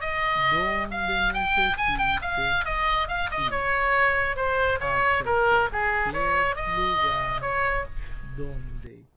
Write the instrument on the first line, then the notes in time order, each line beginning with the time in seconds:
oboe
0.00 D#5
0.90 F5
1.33 G5
1.77 G#5
1.98 G5
2.21 F5
2.65 D#5
3.08 F5
3.30 D#5
3.51 C#5
4.36 C5
4.80 C#5
5.25 A#4
5.72 G#4
6.13 C#5
6.55 D#5
7.41 C#5